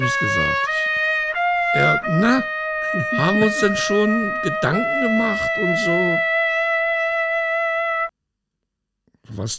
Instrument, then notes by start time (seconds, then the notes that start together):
trumpet
0.00 C#5
0.66 D#5
1.34 F5
2.03 D#5
4.72 E5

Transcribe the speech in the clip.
nichts gesagt. Ich, er, na, haben wir uns denn schon Gedanken gemacht und so? Was